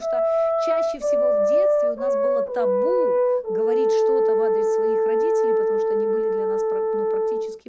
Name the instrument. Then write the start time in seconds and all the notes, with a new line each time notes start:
horn
0.00 E5
1.00 D5
1.97 C#5
2.46 B4
3.44 A4